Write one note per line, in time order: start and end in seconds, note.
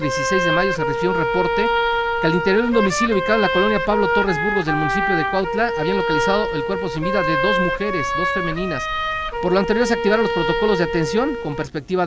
0.00 0.78 C5
0.78 2.72 A#4
2.72 2.89 C5
2.89 3.08 D5
3.10 3.88 C5
3.90 4.26 A#4
4.26 4.65 G#4
4.66 5.42 G4
5.42 6.98 A#4
7.01 7.79 C5
7.79 8.55 C#5
8.55 9.32 D#5
9.32 11.66 A#4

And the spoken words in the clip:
16 de mayo se recibió un reporte que al interior de un domicilio ubicado en la colonia Pablo Torres Burgos del municipio de Cuautla habían localizado el cuerpo sin vida de dos mujeres, dos femeninas. Por lo anterior se activaron los protocolos de atención con perspectiva